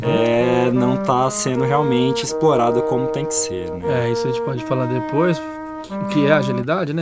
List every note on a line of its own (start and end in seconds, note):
0.01 0.38 D#3
0.38 0.74 F3
0.74 1.12 G3
1.14 1.52 G#3
1.55 2.26 A#3
2.26 3.78 D#3
3.81 4.54 A#3
4.54 5.87 D#4
5.89 6.64 G3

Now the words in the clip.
é, não está sendo realmente explorada como tem que ser, né? É, isso a gente pode falar depois, o que é agilidade, né?